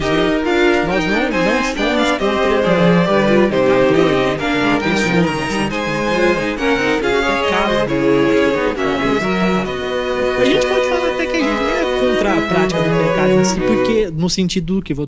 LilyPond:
<<
  \new Staff \with { instrumentName = "violin" } { \time 4/4 \tempo 4 = 137 dis''4 f''4 g''4 gis''4 | g''8 f''8 dis''4 d''2 | c''4 dis''4 f''4 g''4 | ais''4 gis''2 fis''4 |
f''4 dis''4 cis''2 | e''2 dis''2~ | dis''2 e''4 dis''4 | e''4 dis''8 cis''4. b'4 | }
  \new Staff \with { instrumentName = "violin" } { \time 4/4 ais'2. c''4 | d''4 c''2 b'4 | g'2 ais'2~ | ais'4 c''2 ais'4 |
gis'8 cis''4 c''8 gis'2 | fis'8 gis'8 ais'4 b'2~ | b'1~ | b'8 ais'8 b'4. ais'8 fis'4 | }
  \new Staff \with { instrumentName = "viola" } { \time 4/4 g'4 f'4 dis'2 | d'4 g'4 gis'4 g'8 f'8 | dis'2 d'4 dis'4~ | dis'2 f'8 dis'8 cis'8 dis'8 |
f'16 fis'16 gis'4 fis'16 gis'16 e'4. dis'8 | cis'4 fis'2.~ | fis'2 gis'4 fis'4 | e'8 fis'8 gis'4 fis'8. e'16 dis'4 | }
  \new Staff \with { instrumentName = "cello" } { \time 4/4 dis'4 d'4 dis'8 d'8 c'4 | b4 c'4 f4 g4 | c4 c'4 ais8 gis8 g8 f8 | dis8 g8 gis2 ais8 c'8 |
cis'4 gis4 cis4 cis'8 b8 | ais8 gis8 fis4 b2~ | b2 gis8 ais8 b8 dis'8 | gis8 fis8 e4 fis4 b,4 | }
>>